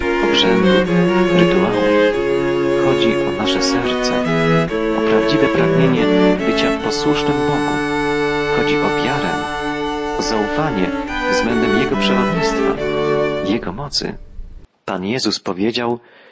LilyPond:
<<
  \new Staff \with { instrumentName = "violin" } { \time 4/4 \tempo 4 = 141 ais'4. c''8 cis''2 | c''4 cis''2.~ | cis''4 dis''4 e''4 cis''4~ | cis''2 d''4 e''4 |
fis''1~ | fis''1~ | fis''2 g''4 fis''4 | e''2 d''2 | }
  \new Staff \with { instrumentName = "violin" } { \time 4/4 f'4 fis'4 gis'8 ais'8 gis'4~ | gis'1 | fis'2 gis'4 e'4~ | e'2 d'4 a'4~ |
a'1~ | a'1~ | a'2 b'4 fis'4 | b'4 a'8 g'8 fis'2 | }
  \new Staff \with { instrumentName = "viola" } { \time 4/4 cis'4. dis'8 f'2 | dis'4 f'2. | cis'4 b2 a4~ | a4 g4 a4 cis'4 |
d'1~ | d'1~ | d'1~ | d'4 cis'4 a2 | }
  \new Staff \with { instrumentName = "cello" } { \time 4/4 ais8 gis8 fis4 f8 fis8 f8 fis8 | gis4 cis2. | ais4 b4 e4 a4~ | a4 e4 fis4 a4 |
d1~ | d1 | d'4 cis'4 b4 a4 | g4 a4 d2 | }
>>